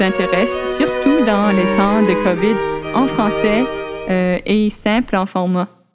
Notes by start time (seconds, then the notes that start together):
0.00 A#3 F#4 C#5
0.45 B3 D#5
0.73 B4
1.17 G#4
1.40 G3 D#4 A#4 C#5
1.87 G#3 G#4 B4
2.34 D#3 G4 A#4
2.82 G4 A#4 D#5